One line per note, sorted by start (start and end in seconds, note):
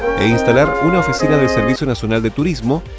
0.00 0.29 A#3
0.00 0.30 C#4
0.00 0.61 A#4
0.00 0.59 G5
0.30 0.59 C4
0.30 0.59 D#4
0.61 1.19 C#4
0.61 1.18 F4
0.61 0.90 G#4
0.61 1.19 F5
0.91 1.18 A#4
1.18 1.76 C4
1.18 1.76 G#4
1.18 1.76 C5
1.18 1.76 D#5